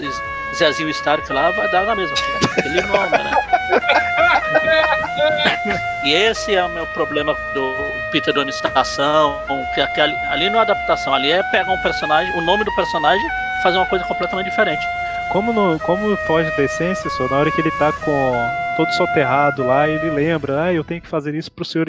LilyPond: \new Staff \with { instrumentName = "trumpet" } { \time 4/4 \tempo 4 = 95 cis''2 dis''4 cis''4 | fis''4 gis''8 fis''8 f''4 dis''4 | f''2 dis''2~ | dis''2. f''4~ |
f''2 fis''4 gis''4 | ais''4 fis''4 f''2~ | f''4 dis''2 cis''4~ | cis''8 dis''8 f''2 dis''4 | }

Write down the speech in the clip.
Zezinho Stark lá, vai dar na mesma. Ele não é Homem-Aranha. E esse é o meu problema do Peter do Estação, que que ali, ali não é adaptação, ali é pegar um personagem, o nome do personagem fazer uma coisa completamente diferente. Como, no, como foge da essência, só na hora que ele tá com todo soterrado lá, ele lembra, ah, eu tenho que fazer isso pro Sr.